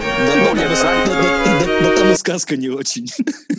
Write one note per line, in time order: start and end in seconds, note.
0.00 0.56 A#3
0.00 0.55 A#4
0.00 0.55 C#5
0.00 0.54 G5
0.55 1.09 C4
0.55 1.62 G#4
0.55 1.10 D#5
0.55 1.09 F#5
1.09 1.64 C#4
1.09 1.37 C#5
1.09 1.63 F5
1.37 1.64 B4
1.62 2.16 D#4
1.62 2.16 F#4
1.62 2.16 A#4
1.62 2.16 D#5